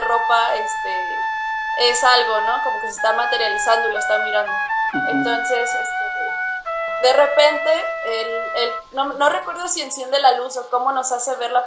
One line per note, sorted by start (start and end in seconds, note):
0.00 2.95 A5
2.96 3.94 G#5
3.94 4.44 F#5
4.45 4.68 G#5
4.68 4.92 A5
4.92 6.64 F#5
6.64 8.86 E5